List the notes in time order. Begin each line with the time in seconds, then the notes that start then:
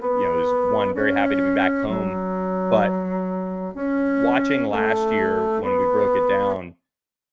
0.00 B3
0.94 C#4
1.88 F#3
3.74 C#4
4.71 A3
5.62 B3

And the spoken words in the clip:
you know, is one very happy to be back home. But watching last year when we broke it down,